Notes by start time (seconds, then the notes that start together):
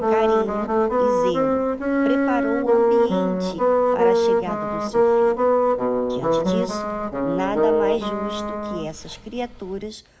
0.00 A3
0.46 G#3
0.66 A3
0.89 B3
1.33 C4
1.79 C#4
2.65 A#3
3.08 F#3
3.57 B3
3.97 A#3
4.45 G#3
4.92 A#3
5.35 B3
5.76 B2
6.21 E3
6.44 F#3
6.67 G#3
7.10 C#3
7.53 D#3
8.00 G#3